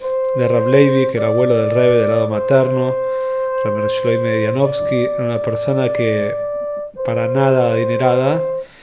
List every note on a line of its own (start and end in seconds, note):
0.00 1.15 C5
1.16 2.30 D5
2.30 4.61 C5
4.63 6.93 D5
6.95 8.67 C5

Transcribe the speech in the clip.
de Rab Levi, que era abuelo del Rebbe del lado materno, Ramer Shloime Yanovsky, era una persona que para nada adinerada,